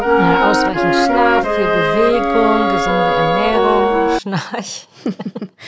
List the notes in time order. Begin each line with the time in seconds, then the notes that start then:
0.00 A#3 C#4 A#4 F#5
0.36 C4 D#4
0.72 C#4 F4 G#4 F5
1.08 F#4 A#4
1.42 G#3 G#4 C5 D#5
2.11 C#4 C#5 F5
2.85 B3
3.51 A#3 F#4 F#5
3.90 E4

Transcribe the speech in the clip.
Ja, ausreichend Schlaf, viel Bewegung, gesunde Ernährung, Schnarch.